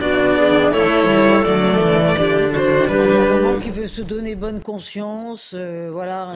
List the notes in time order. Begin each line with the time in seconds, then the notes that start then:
0.00 B3 D4 F#4 D5
0.36 G#4
0.72 A3 E4 A4 C#5
1.06 G3
1.43 F#3 A3 D5
1.81 E3
2.17 D3 D4 G4
2.51 F#4 C5
2.87 G3 G4 B4